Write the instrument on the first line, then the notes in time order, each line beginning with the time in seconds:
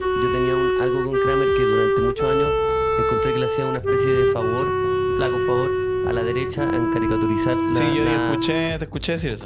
clarinet
0.00 F#4
1.10 G4
2.15 A4
3.83 G4
4.36 F#4
6.55 E4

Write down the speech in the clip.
Yo tenía un, algo con Kramer que durante muchos años encontré que le hacía una especie de favor, flaco favor, a la derecha en caricaturizar la, sí, yo la- escuché, te escuché decir eso.